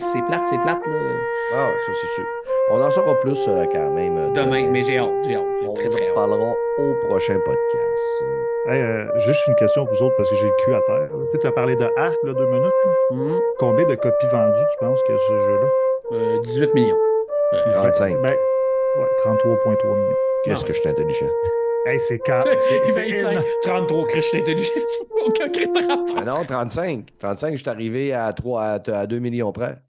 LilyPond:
\new Staff \with { instrumentName = "horn" } { \time 4/4 \tempo 4 = 73 f'4 ais'2 c''4 | g'2. ais'4~ | ais'2. d''4 | c''4. ais'4. c''4 |
ais'8 c''8 d''4 c''4. ais'8 | a'4 d''4 c''2~ | c''4 ais'2 c''4 | ais'2~ ais'8 a'8 f'4 | }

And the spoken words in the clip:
Si c'est plate, c'est plate. Là. Ah, ouais, ça, c'est sûr. On en saura plus euh, quand même. euh, Demain, mais j'ai hâte. J'ai hâte. J'ai On très, vous très en parlera au prochain podcast. Euh, Hey, euh, juste une question pour vous autres parce que j'ai le cul à terre. Tu as parlé de Arc, là, deux minutes. là. Hum, Combien de copies vendues, tu penses, que ce jeu-là? euh, 18 millions. Euh, 35. Ben, ouais, 33,3 millions. Qu'est-ce Ouais. que je suis intelligent? Hey, c'est quand. c'est- c'est 25, énorme. 33, Chris, je t'ai intelligent. C'est aucun Chris de rapport. Ah non, 35. 35, je suis arrivé à, 3, à, à 2 millions près.